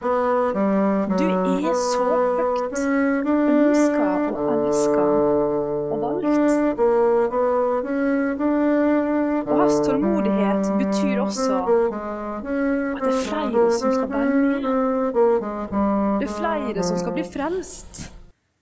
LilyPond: \new Staff \with { instrumentName = "bassoon" } { \time 4/4 \tempo 4 = 111 b4 g4 fis4 b4~ | b4 cis'4 d'2 | d2.~ d8 d'8~ | d'8 ais4 b4 cis'4 d'8~ |
d'4. d4 g4.~ | g4 c'8 ais8 gis4 cis'4 | c'8 gis8 ais8 c'8 cis'4 c'4 | ais8 gis8 g4 gis4 f4 | }